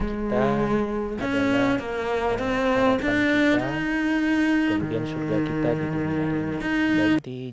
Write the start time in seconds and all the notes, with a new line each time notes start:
0.00 G#3
1.21 C#4
1.79 A#3
2.38 C4
3.02 D4
3.59 D#4
4.80 D#3
6.60 D#4